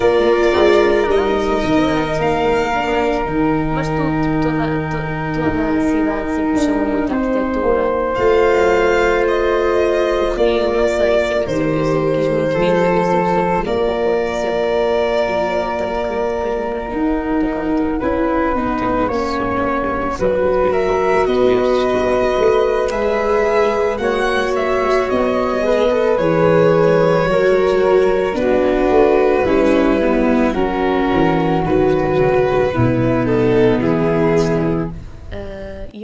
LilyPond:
<<
  \new Staff \with { instrumentName = "violin" } { \time 4/4 \tempo 4 = 55 d''4 dis''4 f''4 g''4~ | g''2.~ g''8 f''8~ | f''8 dis''4 d''4 c''4.~ | c''8 d''2. fis''8~ |
fis''2. e''8 dis''8~ | dis''4 e''4 fis''8 e''8 dis''4 | cis''2 b'2 | ais'4 b'4. a'8 gis'4 | }
  \new Staff \with { instrumentName = "flute" } { \time 4/4 ais'1~ | ais'2~ ais'8 c''4.~ | c''4. ais'2 a'8~ | a'8 ais'2.~ ais'8~ |
ais'8 b'4 cis''4 b'8 ais'8 b'8~ | b'2 cis''4. b'8~ | b'4 ais'4 fis'4 e'4 | fis'2 e'8 dis'8 e'4 | }
  \new Staff \with { instrumentName = "viola" } { \time 4/4 f'4 dis'4. d'8 dis'4~ | dis'2.~ dis'8 f'8~ | f'2~ f'8 g'4 f'8~ | f'2.~ f'8 dis'8~ |
dis'8 e'8 dis'8 cis'4 fis'4.~ | fis'4 gis'4 fis'4. gis'16 a'16 | gis'4 fis'4 d'4 cis'8 b8 | cis'4 fis4 b2 | }
  \new Staff \with { instrumentName = "tuba" } { \time 4/4 ais8 gis8 g8 dis8 ais4 dis4~ | dis4 dis'4 d'8 c'8 ais8 a8~ | a4. ais4 dis4 f8~ | f8 ais2. dis'8~ |
dis'8 cis'8 b8 ais4 fis4 b8~ | b8 a8 gis4 ais4 b4 | e4 fis4 b8 a8 g4 | fis8 e8 dis8 cis8 b,4 e4 | }
>>